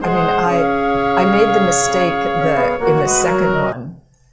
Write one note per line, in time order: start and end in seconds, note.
0.00 0.44 G#3
0.00 2.80 G#4
0.00 0.47 C5
0.00 0.48 F#5
0.44 1.84 C#4
0.44 3.04 C#5
0.44 2.79 F5
1.86 2.33 C#3
2.37 2.54 C#4
2.54 2.77 B3
2.79 3.03 A#3
2.79 3.72 F#4
2.79 3.25 F#5
3.04 3.27 G#3
3.04 3.24 B4
3.24 3.72 F#3
3.24 3.71 A#4
3.24 3.48 C#5
3.51 3.72 D#5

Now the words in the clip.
I mean i i made the mistake the in the second one